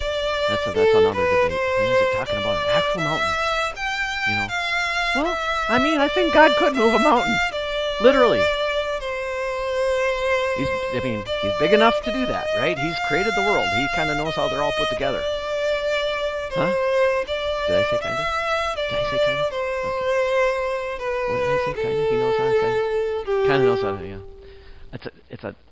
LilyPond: \new Staff \with { instrumentName = "violin" } { \time 4/4 \tempo 4 = 80 d''4 a'8 b'8 c''4 d''4 | e''4 g''4 f''4 e''4 | d''4 e''8 f''8 d''2 | c''2. d''4 |
dis''4 f''2 dis''4 | d''2 c''4 d''4 | e''4 d''4 c''2 | b'4 a'2 g'4 | }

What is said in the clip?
That's a, that's another debate. Is it talking about an actual mountain? You know, well, I mean, I think God could move a mountain, literally. He's, I mean, he's big enough to do that, right? He's created the world. He kind of knows how they're all put together. Huh? Did I say kind of? Did I say kind of? Okay. What did I say? Kind of? He knows how. Kind of. Kind of knows how. To, yeah. It's a it's a